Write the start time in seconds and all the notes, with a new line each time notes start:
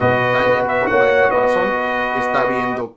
0.00 B2 F#4 B4 D#5
0.45 B3
0.68 E5
0.86 A#3 C#5 F#5
1.30 B3 B4 D#5